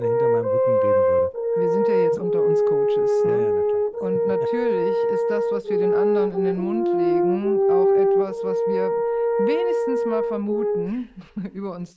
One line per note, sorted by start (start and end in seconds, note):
0.00 0.43 A#4
0.43 1.30 C5
1.34 2.19 A#4
2.19 3.92 G#4
3.93 5.64 A#4
5.64 6.30 G#4
6.33 6.55 G4
6.57 7.40 F4
7.40 8.27 G4
8.28 10.45 A#4
10.45 10.89 G#4